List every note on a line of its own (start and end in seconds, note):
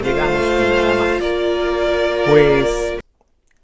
0.00 1.19 A3
0.00 3.01 F4
0.00 1.21 C5
0.00 1.20 F5
1.19 2.98 A#3
1.19 3.00 A#4
1.19 2.98 D5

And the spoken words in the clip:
llegamos y nada más. Pues